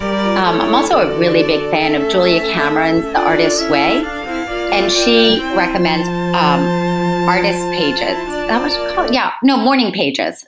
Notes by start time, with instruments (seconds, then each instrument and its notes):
0.00 cello G3, viola G4, violin A#4 D5
0.24 viola F4
0.42 cello A3, viola E4, violin A4 C#5
0.90 cello D3, viola F#4, violin D5
1.79 cello A3, viola C#4, violin E5
3.12 cello D4, viola F4, violin D5
3.55 cello C#4, viola E4, violin E5
4.00 cello D4, viola D4, violin F5
4.25 cello C4, viola E4
4.46 cello A#3, viola F4, violin D5
4.70 cello A3
4.93 cello A#3, violin G5
5.36 cello C4, viola E4, violin C5
5.81 cello F3, viola F4, violin A5
7.81 cello F4
8.06 cello E4
8.26 cello D4, violin D5
8.50 cello C4
8.71 cello A#3
8.96 cello A3